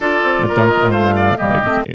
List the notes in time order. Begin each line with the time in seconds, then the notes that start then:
0.00 D4 F4 A4 D5
0.23 C4
0.48 A#3 A#4
0.67 D#5
0.90 A3 C5 F5
1.15 D5
1.37 G3 A#3 G4 D#5
1.62 A3 C4